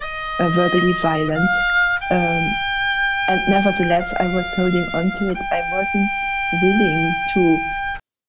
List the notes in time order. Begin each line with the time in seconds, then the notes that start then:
0.00 D#5
1.34 F5
2.01 G5
3.99 F5
5.34 G5